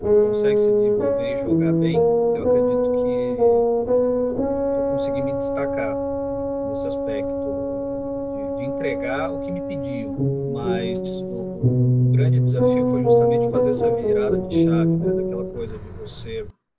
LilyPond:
\new Staff \with { instrumentName = "tuba" } { \time 4/4 \tempo 4 = 124 gis2 cis'4 e4 | ais4 b2 ais4 | b4 cis'2.~ | cis'1~ |
cis'1~ | cis'4 cis4 fis2 | b,2 b4 ais4 | b8 ais8 gis8 fis8 e4 fis4 | }